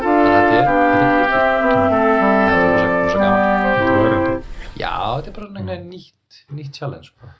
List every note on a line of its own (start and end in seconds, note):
0.00 0.65 D4
0.00 0.63 F4
0.00 0.62 A4
0.00 1.27 F5
0.65 1.27 B3
0.65 1.26 D4
0.65 1.90 G4
1.26 3.13 C4
1.26 1.61 C4
1.26 2.50 E5
1.61 1.88 B3
1.88 2.19 A3
1.88 3.15 A4
2.19 2.50 G3
2.50 3.13 F3
2.50 3.59 D5
3.13 3.76 G3
3.13 3.77 B3
3.13 4.43 G4
3.62 4.40 C5
3.77 4.40 C3
3.77 4.39 E4